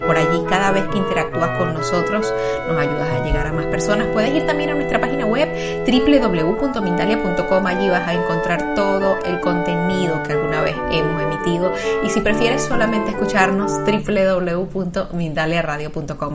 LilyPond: <<
  \new Staff \with { instrumentName = "trumpet" } { \time 4/4 \tempo 4 = 137 e''4 b'4 cis''4 dis''4 | e''4 fis''2. | e''1~ | e''2.~ e''8 fis''8~ |
fis''4. g''4 a''4 fis''8~ | fis''8 a''8 g''8 fis''2 e''8~ | e''8 d''2 e''4. | d''4 c''4 b'4 a'4 | }
  \new Staff \with { instrumentName = "horn" } { \time 4/4 gis'2 ais'4 b'8 a'8 | gis'4 cis''4 b'4. a'8 | g'1~ | g'8 gis'4 a'2~ a'8~ |
a'4. b'4 cis''4 a'8~ | a'1 | g'8 fis'4 b'8 a'8 b'8 a'8 g'8 | fis'4 e'4 d'8 g'4. | }
  \new Staff \with { instrumentName = "trombone" } { \time 4/4 b4 e'2 fis'4 | e'2. dis'4 | b1~ | b4. cis'8 d'8 e'8 cis'8 d'8~ |
d'2~ d'8 e'4 d'8~ | d'8 e'4 d'2 cis'8~ | cis'8 d'2~ d'8 cis'4 | a4 g8 a8 b8 c'8 d'4 | }
  \new Staff \with { instrumentName = "tuba" } { \time 4/4 e4. dis8 cis4 b,4 | cis'8 b8 a4 b4 b,4 | e1~ | e4. a8 b8 cis'8 a8 d'8~ |
d'8 cis'4 b4 a4 d'8~ | d'8 cis'4 d'4 d4 a8~ | a8 b8 a8 g8 fis8 g8 a4 | d4 e8 fis8 g4 d4 | }
>>